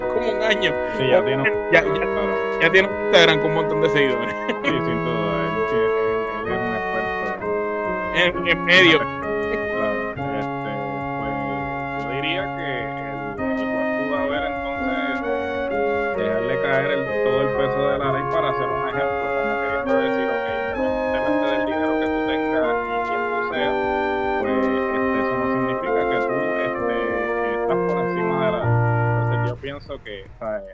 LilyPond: <<
  \new Staff \with { instrumentName = "trumpet" } { \time 4/4 \tempo 4 = 65 b'2 cis''4 b'4 | c''4 cis''2 dis''4 | c''4 cis''4 dis''4 f''4~ | f''2~ f''8 dis''4 f''8~ |
f''8 fis''8 f''8 dis''2 cis''8~ | cis''8 f''4 g''4 gis''4 g''8~ | g''8 f''4 g''4 dis''4. | f''8 dis''8 d''4 c''4 ais'4 | }
  \new Staff \with { instrumentName = "horn" } { \time 4/4 fis'4 gis'4 ais'4 gis'4~ | gis'2 a'2 | gis'1~ | gis'1~ |
gis'8 cis''2 c''4 gis'8~ | gis'8 cis''2 c''4 ais'8~ | ais'4 gis'8 g'2~ g'8 | f'1 | }
  \new Staff \with { instrumentName = "trombone" } { \time 4/4 dis'2 e'4 dis'4~ | dis'4 e'2 fis'4 | dis'4 cis'4. c'8 cis'4~ | cis'2~ cis'8 dis'4 cis'8~ |
cis'4. ais'4 gis'8 fis'8 f'8~ | f'8 gis'4 ais'4 dis'4.~ | dis'8 f'4 d'4 c'4.~ | c'4. ais4 a8 d'4 | }
  \new Staff \with { instrumentName = "tuba" } { \time 4/4 b4 gis4 g4 gis4~ | gis4 e4 a4 fis4 | gis8 fis8 f8 cis8 gis4 cis4~ | cis2~ cis8 c'4 cis'8 |
c'8 ais8 gis8 fis4 gis4 cis8~ | cis8 cis'4 c'8 ais8 c'8 d'8 dis'8~ | dis'8 ais4 b4 c'4. | a4 ais4 f4 ais,4 | }
>>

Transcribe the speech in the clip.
como un año. Sí, ya, tiene, ya, ya tiene un Instagram con un montón de seguidores. Sí, sin duda. Él, él, es un experto en, este, en, medio. Claro. Este, pues yo diría que el, juez pudo haber entonces eh, dejarle caer el, todo el peso de la ley para hacer un ejemplo, como queriendo decir, ok, independientemente del dinero que tú tengas y quién tú seas, pues este, eso no significa que tú este, estás por encima de la ley. Entonces yo pienso que